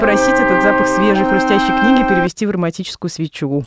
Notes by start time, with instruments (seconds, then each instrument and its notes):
0.00 bassoon C3, clarinet D#4, oboe G4, flute C5
1.13 bassoon C4, oboe C5, flute G5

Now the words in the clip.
попросить этот запах свежей хрустящей книги перевести в ароматическую свечу.